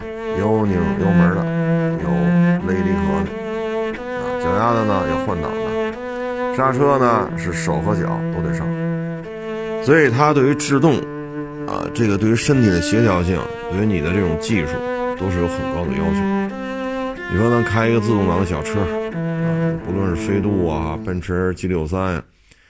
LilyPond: \new Staff \with { instrumentName = "cello" } { \time 4/4 \tempo 4 = 91 a4 g8 f8 e4 f4 | g4 a4 b4 c'4 | a4 b4 b,4 e4~ | e2 a4 d4~ |
d2. d'4 | ais4 a4 b4 c'4 | g4 c'4 f'4 gis4 | a4 e4 a,2 | }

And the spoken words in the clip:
有拧油门的，有勒离合的，啊，脚丫子呢有换挡的，刹车呢是手和脚都得上，所以它对于制动，啊，这个对于身体的协调性，对于你的这种技术都是有很高的要求的。你说咱开一个自动挡的小车。啊，你不论是飞度啊、奔驰 G 六三，